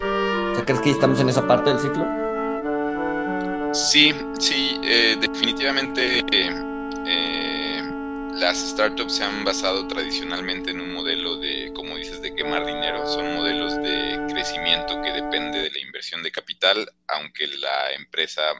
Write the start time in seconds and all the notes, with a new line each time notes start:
0.00 G3 G4 A#4 D5
0.32 F4
0.64 A3 E4 A4 C#5
0.96 G3
1.30 F#3 D4 D5
1.63 D3
1.91 A3 E5
2.29 C#4
2.59 D3 D4 F#5
2.93 E3
3.25 F#3
3.58 D3
3.89 A3 C#4 E5
12.38 D3 D4 F#5
14.33 D4